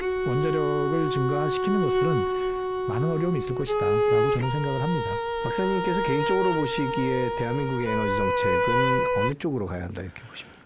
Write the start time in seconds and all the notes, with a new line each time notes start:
0.00 F#4
3.66 G#4
4.41 A#4
7.85 B4